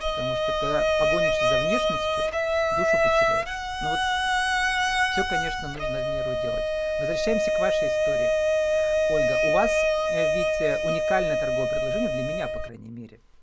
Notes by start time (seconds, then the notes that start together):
0.00 D#5
2.32 E5
3.45 F#5
5.79 D#5